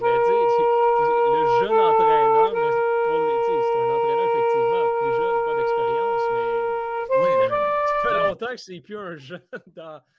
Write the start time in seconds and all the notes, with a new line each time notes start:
0.00 A#4
1.66 A4
2.50 A#4
7.08 C5
7.49 D5